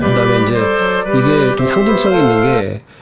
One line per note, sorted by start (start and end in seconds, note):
0.00 0.79 G3
0.00 0.54 G4
0.00 0.53 B4
0.00 1.57 D5
0.53 1.06 A4
0.53 1.04 C5
0.79 1.04 F#3
1.04 1.57 G3
1.04 2.11 G4
1.04 1.57 B4
1.57 1.84 C4
1.57 2.62 C5
1.57 2.09 E5
1.86 2.11 B3
2.09 2.62 A3
2.09 2.62 A4
2.09 2.61 F5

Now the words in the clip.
네. 그다음에 이제 이게 좀 상징성이 있는 게